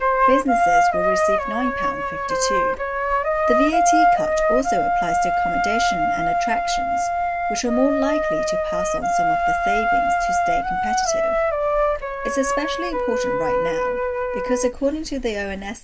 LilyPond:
\new Staff \with { instrumentName = "flute" } { \time 4/4 \tempo 4 = 130 c''4 f''4 dis''4 cis''4~ | cis''4 c''4 cis''4 dis''4 | f''4 dis''4 f''2~ | f''1~ |
f''8 dis''2. f''8~ | f''2. fis''4 | e''4 d''4 cis''2 | b'1 | }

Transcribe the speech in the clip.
businesses will receive £9.52. The VAT cut also applies to accommodation and attractions, which are more likely to pass on some of the savings to stay competitive. It's especially important right now because, according to the ONS